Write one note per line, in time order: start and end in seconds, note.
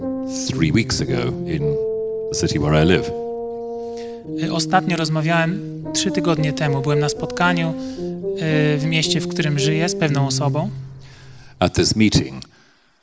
0.00 0.49 C4
0.49 1.03 C3
1.06 1.58 F3
1.58 2.65 A3
2.65 4.24 A#3
4.24 5.83 D#3
5.84 6.08 D#4
6.08 6.35 D4
6.36 6.63 C4
6.64 6.88 A#3
6.88 7.14 A3
7.16 7.43 B3
7.44 7.96 C4
7.96 8.21 F3
8.21 8.48 G3
8.49 9.02 C4
9.03 9.56 F3
9.56 10.08 G3
10.08 10.61 C3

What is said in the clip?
three weeks ago in the city where I live. Ostatnio rozmawiałem trzy tygodnie temu. Byłem na spotkaniu w mieście, w którym żyję, z pewną osobą. At this meeting,